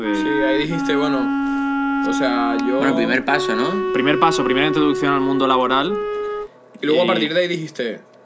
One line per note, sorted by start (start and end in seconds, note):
0.00 0.65 D#4
0.67 3.25 C#4
3.26 5.82 F#4
5.82 6.47 G#4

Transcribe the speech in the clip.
De, Sí, ahí dijiste, bueno, o sea, yo... Bueno, primer paso, ¿no? Primer paso, primera introducción al mundo laboral. Y luego a y- partir de ahí dijiste,